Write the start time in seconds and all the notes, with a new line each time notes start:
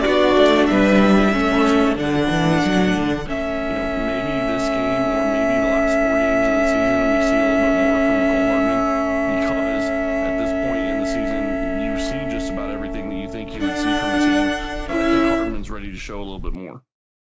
0.00 B3 D4 F#4 D5
0.35 A3
0.66 G3 B4 E5
1.29 A3 C#4 A4
1.96 D3 D4 F#5
2.29 E3
2.64 F#3
2.96 D3
3.26 A3 C#4 E5
13.59 D4 F#5
14.88 C#4 E4 E5